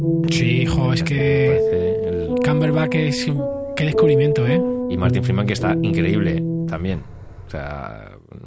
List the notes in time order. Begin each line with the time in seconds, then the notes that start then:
0.00 E3
1.16 A3
2.27 B3
3.35 C#4
3.92 A3
4.45 B3
5.03 B2
5.60 E3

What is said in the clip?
Sí, jo, es que el- Camberback es... Qué descubrimiento, ¿eh? Y Martin Freeman que está increíble también. O sea,